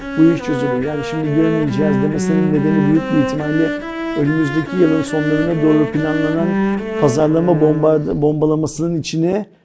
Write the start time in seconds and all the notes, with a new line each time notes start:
0.00 C#4
0.39 B3
0.84 A#3
1.25 A3
1.69 G3
2.12 F#3
2.56 G3
2.95 C4
3.41 D4
3.81 E4
4.25 F4
4.65 C#4
5.07 D4
5.51 A3
5.96 D4
6.37 G3
6.78 A3
7.25 D3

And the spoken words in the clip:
Bu iş çözülür. Yani şimdi girmeyeceğiz demesinin nedeni büyük bir ihtimalle önümüzdeki yılın sonlarına doğru planlanan pazarlama bomba, bombalamasının içine